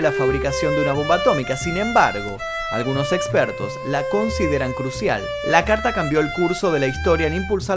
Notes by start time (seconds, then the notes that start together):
0.00 G4
0.47 C5
0.94 D5
1.42 F5
2.39 E5
2.84 D5
3.34 C5
5.17 D5
5.66 E5
6.14 F5
6.63 G5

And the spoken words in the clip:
la fabricación de una bomba atómica, sin embargo, algunos expertos la consideran crucial. La carta cambió el curso de la historia al impulsar